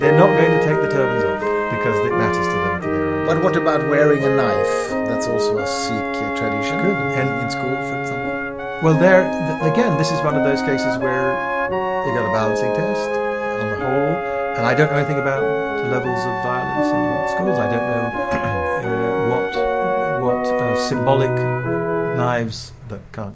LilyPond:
<<
  \new Staff \with { instrumentName = "trumpet" } { \time 4/4 \tempo 4 = 86 dis''4 ais'4 c''4 d''4 | dis''1 | f''1~ | f''16 fis''8 gis''2 fis''4 gis''16~ |
gis''8. ais''4 gis''2 f''16~ | f''2 fis''4 a''4~ | a''4 gis''2 fis''4~ | fis''4 dis''4 b'2 | }
  \new Staff \with { instrumentName = "horn" } { \time 4/4 g'8 gis'8 ais'4 gis'2 | ais'2 c''4 gis'4~ | gis'1~ | gis'4.~ gis'16 cis''4 dis''4 cis''16~ |
cis''4.~ cis''16 c''2 cis''16~ | cis''1 | d''2 cis''8 b'8 ais'4 | cis''4 b'4 fis'4 gis'4 | }
  \new Staff \with { instrumentName = "trombone" } { \time 4/4 ais4 dis'2 f'4 | g'2 gis'4 dis'4 | cis'1~ | cis'8. dis'4 f'4 dis'4 f'16~ |
f'8. fis'8 f'8 dis'4 gis'4~ gis'16~ | gis'2 cis'4 fis'4~ | fis'2 f'4 cis'4 | fis'2 dis'4 e'4 | }
  \new Staff \with { instrumentName = "tuba" } { \time 4/4 dis8 f8 g4 gis4 f4 | dis2 gis8 ais8 c'8 gis8 | cis'2 cis4.~ cis16 cis'16~ | cis'8. c'4 ais4 c'4 cis'16~ |
cis'8. fis4 gis2 cis'16~ | cis'2 a8 gis8 fis4 | d'8 cis'8 b4 cis'4 fis4 | ais4 b4 b,4 e4 | }
>>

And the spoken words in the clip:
they're not going to take the turbans off because it matters to them for their identity. But what about wearing a knife? That's also a Sikh uh, tradition. Good. And And in school, for example. Well, there th- again, this is one of those cases where you got a balancing test on the whole, and I don't know anything about the levels of violence in schools. I don't know uh, what what uh, symbolic knives that can't